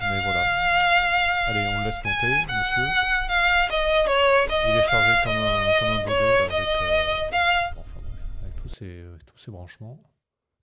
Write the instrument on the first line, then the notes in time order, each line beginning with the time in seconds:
violin
0.00 F5
2.04 G#5
2.48 F#5
3.28 F5
3.69 D#5
4.07 C#5
4.49 D#5
4.87 F5
5.25 D#5
6.07 C#5
6.50 D#5
7.31 F5